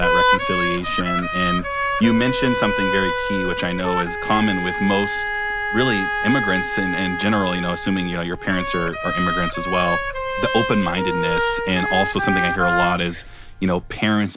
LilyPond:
\new Staff \with { instrumentName = "oboe" } { \time 4/4 \tempo 4 = 148 b'4 cis''4 dis''8 e''8 dis''4 | cis''4 b'2.~ | b'4. a'8 gis'2~ | gis'1~ |
gis'1~ | gis'4 cis''4 dis''4. cis''8~ | cis''4 c''2 ais'4~ | ais'4 gis'4 g'4 f'4 | }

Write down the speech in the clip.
that reconciliation. And you mentioned something very key, which I know is common with most really immigrants in, in general, you know, assuming, you know, your parents are, are immigrants as well. The open-mindedness and also something i hear a lot is you know parents